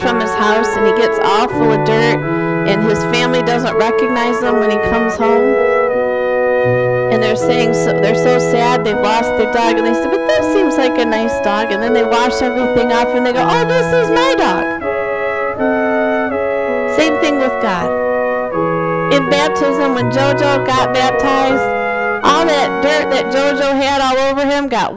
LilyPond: <<
  \new Staff \with { instrumentName = "trumpet" } { \time 4/4 \tempo 4 = 81 cis''2 b'2~ | b'4 cis''4 dis''4 e''4 | dis''2 e''2 | fis''4 gis''2. |
fis''2 gis''2 | e''4 fis''4 e''2 | dis''4 cis''2 b'4 | dis''4 f''4 fis''2 | }
  \new Staff \with { instrumentName = "horn" } { \time 4/4 a'4. gis'8 fis'4 gis'4~ | gis'4 a'2 gis'4 | fis'2 gis'2 | b'2. cis''4~ |
cis''4 b'2. | cis''4 dis''4 cis''2 | b'2 ais'4 fis'4 | b'2 ais'2 | }
  \new Staff \with { instrumentName = "trombone" } { \time 4/4 fis'4 e'4 d'4 e'4~ | e'2 fis'4 b4~ | b1 | dis'4 e'2.~ |
e'4 dis'4 e'2 | gis'4 a'4 gis'4 fis'4~ | fis'4 gis'4 fis'8 e'8 dis'4 | fis'4 gis'4 cis'2 | }
  \new Staff \with { instrumentName = "tuba" } { \time 4/4 fis8 gis8 a4 d4 e4~ | e4 a4 gis8 fis8 gis8 ais8 | b4 b,4 e2 | b4 e'4 dis'4 cis'4 |
a4 b4 e4 e'4 | cis'4 c'4 cis'8 b8 ais4 | b4 e4 fis4 b,4 | b8 ais8 gis4 fis2 | }
>>